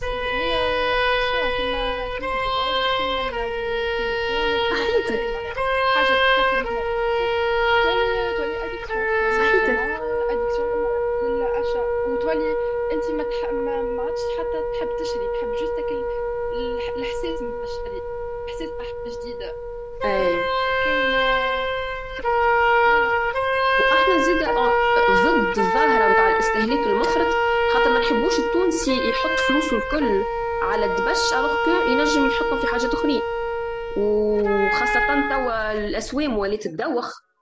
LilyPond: \new Staff \with { instrumentName = "oboe" } { \time 4/4 \tempo 4 = 54 b'2 c''4 ais'4~ | ais'4 c''4 ais'2 | a'4 ais'2.~ | ais'1~ |
ais'2 c''2 | ais'4 c''4 ais'4 a'4 | ais'2 c''4 ais'4~ | ais'2. gis'4 | }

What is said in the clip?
هي addiction كيما كيما ال drogue وكيما التليفون وكيما معناها حاجة تكثر منها تولي تولي addiction تولي addiction لل achat وتولي أنت ما تح... ما عادش حتى تحب تشري تحب juste الاحساس نتاع الشري احساس تاع حاجة جديدة. أي. كاين voilà. وأحنا زيد ضد الظاهره نتاع الاستهلاك المفرط خاطر ما نحبوش التونسي يحط فلوسه الكل على الدبش alors que ينجم يحطهم في حاجات أخرين. وخاصة توا الأسوام ولات تدوخ